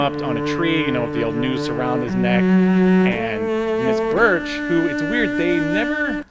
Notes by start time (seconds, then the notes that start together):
0.00 D3
2.08 F#3
3.13 A3
4.19 D4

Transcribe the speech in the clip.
up on a tree, you know, with the old noose around his neck, and Miss Birch, who it's weird, they never